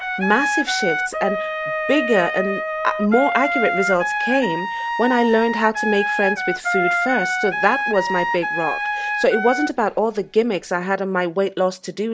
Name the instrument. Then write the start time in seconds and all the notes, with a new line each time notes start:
trumpet
0.00 F#5
0.20 G#5
0.66 F#5
1.12 D#5
3.10 F5
3.98 G#5
4.41 A#5
5.74 G#5
6.36 F#5
6.64 F5
7.07 F#5
7.51 G#5
7.94 A#5
8.41 G#5
9.29 F#5